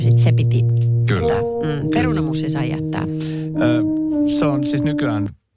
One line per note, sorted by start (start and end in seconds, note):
0.00 1.17 A#2
1.20 1.78 A#3
1.80 3.54 D#3
3.54 4.10 D#4
4.10 5.26 D4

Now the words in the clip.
sitten se piti Kyllä. jättää. Mm, perunamussi sai jättää. Ö, se on siis nykyään,